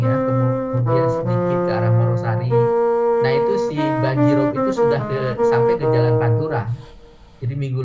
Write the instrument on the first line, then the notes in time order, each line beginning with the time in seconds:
bassoon
0.00 C4
0.85 E3
1.23 F3
2.49 A#3
3.76 D#4
4.14 D4
4.54 C4
4.75 A#3
4.97 G#3
5.36 A#3
5.79 D#3